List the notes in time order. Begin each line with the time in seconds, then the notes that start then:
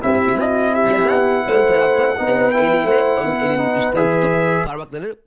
0.00 C4 E4 G4 E5
0.36 F#4 D#5
0.73 G4 E5
1.09 B3 F#5
1.45 A3 C5
2.17 B3 D#4 B4
2.51 E4 G5
2.83 A3 C5 F#5
3.24 B3 B4
3.57 D#4
3.93 E3 G#4 E5